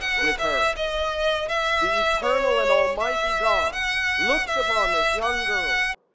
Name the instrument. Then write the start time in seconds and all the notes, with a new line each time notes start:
violin
0.00 F#5
0.38 E5
0.76 D#5
1.48 E5
2.22 C#5
3.00 E5
3.72 F#5
4.46 E5
5.22 F#5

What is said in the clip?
with her. The eternal and almighty God looks upon this young girl